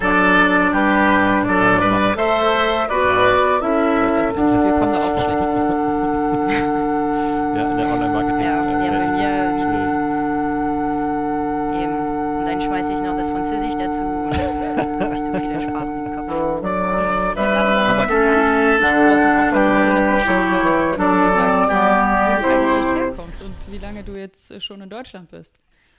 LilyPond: <<
  \new Staff \with { instrumentName = "flute" } { \time 4/4 \tempo 4 = 83 d''4 b'4 d''4 e''4 | d''4 e''4 fis''2~ | fis''1~ | fis''1~ |
fis''1~ | fis''2. d''4 | e''2 fis''4 b'4 | cis''4 d''2 c''4 | }
  \new Staff \with { instrumentName = "oboe" } { \time 4/4 a'4 g'4 a'8 b'8 c''4 | b'4 a'2.~ | a'1~ | a'1~ |
a'1~ | a'1 | b'4 a'2 g'4~ | g'4 a'4 g'2 | }
  \new Staff \with { instrumentName = "clarinet" } { \time 4/4 d'2. a'4 | fis'4 e'4 d'2~ | d'1~ | d'1~ |
d'1~ | d'1~ | d'4 cis'4 d'2 | e'4 d'8 c'8 b4 e'4 | }
  \new Staff \with { instrumentName = "bassoon" } { \time 4/4 fis4 g4 fis8 g8 a4 | b4 cis'4 d'2 | d1~ | d1~ |
d1~ | d2~ d8 e8 fis4 | g4 a4 d4 g4 | fis8 e8 fis4 g4 c4 | }
>>